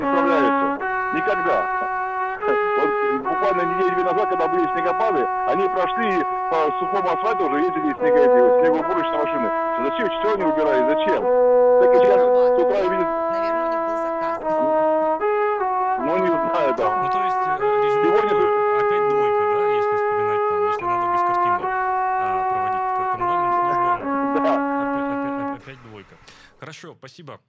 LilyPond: \new Staff \with { instrumentName = "trombone" } { \time 4/4 \tempo 4 = 75 cis'4 fis'2 gis'4 | fis'1~ | fis'2 b4 e'4~ | e'4 dis'4 b2 |
e'2 dis'4 gis'8 fis'8 | e'4 fis'4 gis'2~ | gis'2 f'4 fis'4~ | fis'4 f'4 cis'2 | }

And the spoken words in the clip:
не справляются. Никогда. Вот буквально неделю-две назад, когда были снегопады, они прошли по сухому асфальту, уже ездили снега, эти, снегоуборочные машины. Зачем? Что они убирали? Зачем? Так и сейчас с утра видят... Наверное, у них был заказ. Ну, не знаю, да. Ну, то есть, э, резюме Сегодня такое, ты... опять двойка, да, если вспоминать там, если аналогию с картиной а, проводить, к коммунальным службам, да. опять, опять, опять двойка. Хорошо, спасибо.